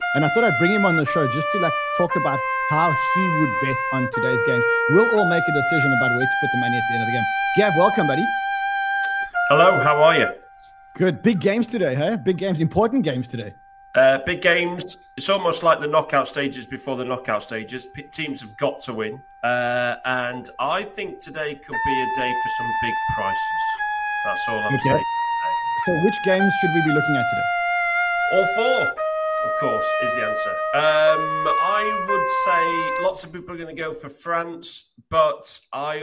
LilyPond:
\new Staff \with { instrumentName = "trumpet" } { \time 4/4 \tempo 4 = 58 f''4 d''4 c''2 | ais'4 f''4 g''2~ | g''4 f''4 g''2~ | g''1~ |
g''1~ | g''4 a''2 gis''4 | ais''4 gis''8 g''8 f''2 | dis''2 cis''4 c''4 | }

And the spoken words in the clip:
And I thought I'd bring him on the show just to like talk about how he would bet on today's games. We'll all make a decision about where to put the money at the end of the game. Gav, welcome, buddy. Hello, how are you? Good. Big games today, huh? Big games, important games today. Uh, big games. It's almost like the knockout stages before the knockout stages. P- teams have got to win. Uh, and I think today could be a day for some big prices. That's all I'm Okay. saying. So, which games should we be looking at today? All four, of course, is the answer. Um, I would say lots of people are going to go for France, but I